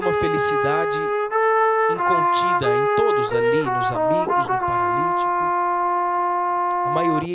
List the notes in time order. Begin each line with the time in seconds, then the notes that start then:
0.01 G#4
1.30 A4
1.98 F4
2.63 G#4
3.30 A#4
3.65 F#4
3.94 D#4
4.28 F4
4.47 F#4
4.61 F4